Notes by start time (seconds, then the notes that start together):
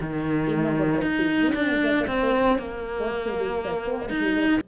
0.00 D#3
1.01 D#4
1.54 D4
2.07 C4
2.58 A#3
4.09 D#4